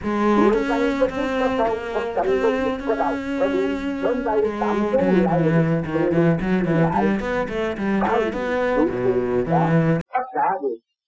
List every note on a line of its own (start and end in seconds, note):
0.03 0.53 G#3
0.53 1.09 C#4
1.09 1.65 C4
1.67 2.22 A#3
2.26 2.79 C4
2.79 4.43 C#4
4.43 4.98 G#3
5.00 5.28 F#3
5.28 5.84 E3
5.85 6.11 D#3
6.11 6.39 E3
6.40 6.64 F#3
6.64 6.92 E3
6.93 7.19 G3
7.19 7.47 B3
7.48 7.76 A3
7.77 8.05 G3
8.07 8.32 A3
8.32 8.88 B3
8.89 9.45 B2
9.45 10.01 E3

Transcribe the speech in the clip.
Người dân có trước có sau, có sanh có diệt, có đầu, có đi, Đến đây tạm trú lại liền, tương đi, lại. Cái gì, vui sinh, đó, tất cả đều